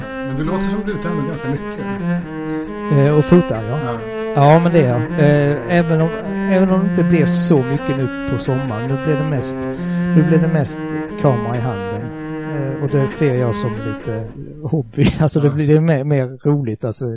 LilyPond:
\new Staff \with { instrumentName = "cello" } { \time 4/4 \tempo 4 = 135 c'4 g4 gis4 ais8 gis8 | g8 f8 dis4 gis4 c'4 | ais4 a4 ais8 fis8 dis8 f8 | ais,4 ais8 a8 g4 f4~ |
f4 ais8 c'8 cis'4 c'8 ais8 | c'4 c4 f2 | dis4 gis4 ais4 dis4~ | dis4 gis8 ais8 gis4 cis'8 ais8 | }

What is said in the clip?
Eh, men du låter som du är ute ändå ganska mycket. Eh, och fotar, ja. ja. Ja, men det är jag. Eh, även, om, även om det inte blir så mycket nu på sommaren. Nu blir det mest, nu blir det mest kamera i handen. Uh, och det ser jag som lite hobby, alltså det blir det mer, mer roligt alltså.